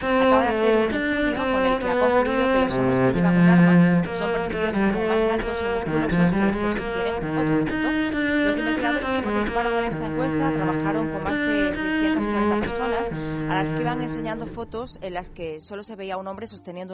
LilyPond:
\new Staff \with { instrumentName = "cello" } { \time 4/4 \tempo 4 = 133 c'4 a4 d'4 c'4 | b4 c'4 c4 f4~ | f4 ais4 a8 g8 a4 | ais4 dis8 f8 g8 gis8 ais4 |
dis4 dis'4 d'4 dis'8 d'8 | c'8 gis8 ais4 dis2~ | dis4 d'4 dis'4 gis4 | ais4 dis2. | }